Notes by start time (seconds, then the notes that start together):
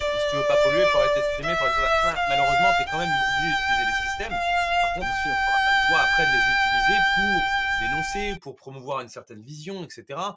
0.00 D5
1.43 E5
2.15 F5
2.86 G5
4.30 F5
5.00 G5